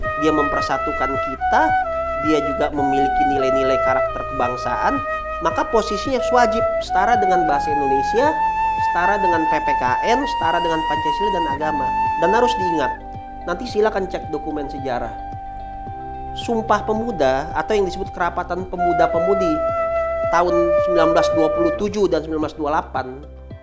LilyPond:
\new Staff \with { instrumentName = "flute" } { \time 4/4 \tempo 4 = 88 dis''4 e''4 fis''8. e''4~ e''16 | fis''4 e''4 dis''2~ | dis''4 e''4 fis''4 gis''4 | a''2. ais''4~ |
ais''4 a''2 g''4~ | g''1~ | g''2.~ g''8 f''8 | e''2 d''2 | }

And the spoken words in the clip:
dia mempersatukan kita, dia juga memiliki nilai-nilai karakter kebangsaan, maka posisinya wajib setara dengan bahasa Indonesia, setara dengan PPKN, setara dengan Pancasila dan agama. Dan harus diingat, nanti silakan cek dokumen sejarah. Sumpah Pemuda atau yang disebut Kerapatan Pemuda-Pemudi tahun 1927 dan 1928